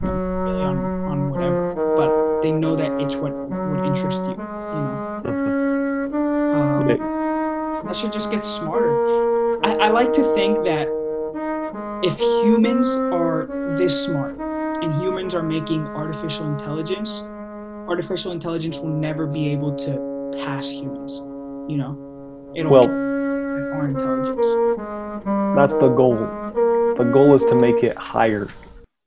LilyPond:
\new Staff \with { instrumentName = "bassoon" } { \time 4/4 \tempo 4 = 69 fis4. f8 dis4 cis4 | fis4 gis4 cis'4 d'4 | dis'4 gis4 ais4 dis4~ | dis4 dis'8 gis8 ais8 c'4 cis'8~ |
cis'8 dis'4 gis2~ gis8~ | gis4. cis2~ cis8~ | cis2 cis'4. c'8 | ais8 gis8 g8 dis8 gis8 ais8 cis'8 ais8 | }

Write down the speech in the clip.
them really on on whatever. But they know that it's what would interest you, you know. Mm-hmm. Um, yeah. That should just get smarter. I, I like to think that if humans are this smart, and humans are making artificial intelligence, artificial intelligence will never be able to pass humans. You know, it'll Well, our intelligence. that's the goal. The goal is to make it higher